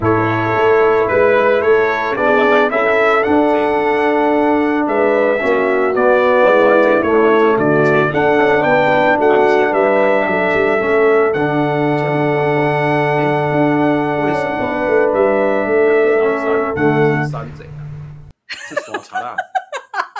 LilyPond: <<
  \new Staff \with { instrumentName = "trumpet" } { \time 4/4 \tempo 4 = 111 cis''2 b'4 cis''4 | d''4 e''4 fis''2~ | fis''4 e''2 d''4~ | d''4 cis''4 d''4 fis''4 |
g''4 fis''4 e''2~ | e''4 fis''2.~ | fis''1 | e''2. fis''4 | }
  \new Staff \with { instrumentName = "horn" } { \time 4/4 a'2 b'4 a'4 | gis'4 a'2.~ | a'4 b'4 fis'2 | e'2 fis'4 a'4 |
b'4 fis'4 b'4 a'4~ | a'1~ | a'2. b'4~ | b'4 a'2. | }
  \new Staff \with { instrumentName = "trombone" } { \time 4/4 e'1 | d'4 e'4 d'2~ | d'2 cis'4 b4~ | b4 a2 d'4~ |
d'1 | cis'4 d'2.~ | d'1~ | d'2 cis'4 a4 | }
  \new Staff \with { instrumentName = "tuba" } { \time 4/4 a,4 a4 gis4 a4 | b4 cis'4 d'2~ | d'4 gis4 ais4 b4 | gis4 a4 d4 d'8 cis'8 |
b4 a4 g4 fis8 g8 | a4 d2.~ | d4 d'4. cis'8 b8 a8 | g4 a2 d4 | }
>>